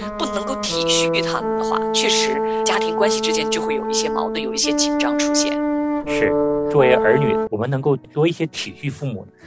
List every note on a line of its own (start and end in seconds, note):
0.00 0.68 G#3
0.68 1.38 E3
1.38 4.60 A3
4.61 6.04 D4
6.04 6.75 D3
6.76 7.47 A3